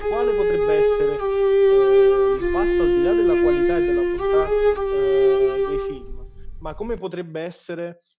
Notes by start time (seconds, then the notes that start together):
0.00 G#4
1.18 G4
2.39 F4
4.18 G4
4.46 G#4
4.75 G4